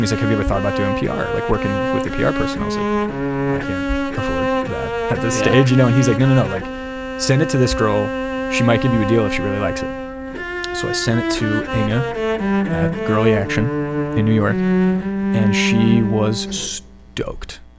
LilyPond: \new Staff \with { instrumentName = "cello" } { \time 4/4 \tempo 4 = 116 cis'4 c'4 ais4 c'4 | cis'4 gis4 cis4 cis'4 | c'4 ais4 c'4 cis'4 | c'8 ais16 c'2.~ c'16~ |
c'1 | f'4. e'8 d'8 c'8 ais8 a8 | g8 e8 a4 d2 | fis4 g2. | }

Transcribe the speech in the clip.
Yeah. He's like have you ever thought about doing PR like working with a PR person? I was like I can't afford that at this Yeah. stage you know and he's like no no no like send it to this girl. She might give you a deal if she really likes it. So I sent it to Inga at Girlie Action in New York, and she was stoked.